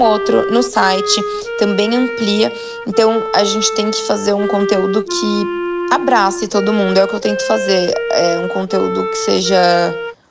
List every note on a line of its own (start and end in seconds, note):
0.01 0.71 G4
0.71 1.43 G#4
1.43 2.87 A#4
2.90 4.35 A4
4.35 5.05 G4
5.05 6.50 F4
6.50 7.21 A#4
7.21 7.91 C5
7.91 8.64 A#4
8.67 9.40 A4
9.41 10.14 A#4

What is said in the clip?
outro, no site também amplia. Então, a gente tem que fazer um conteúdo que abrace todo mundo. É o que eu tento fazer. É um conteúdo que seja